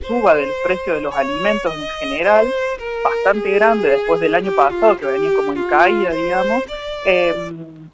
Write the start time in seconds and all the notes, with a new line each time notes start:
0.02 C5
1.11 C#5
1.66 D#5
2.22 C5
2.78 A#4
3.33 G#4
4.43 G4
4.70 F4
5.02 G4
5.55 F4
6.10 C5
6.67 D5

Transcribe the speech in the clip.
suba de los precios de los alimentos en general, bastante grande después del año pasado, que venía como en caída, digamos, eh,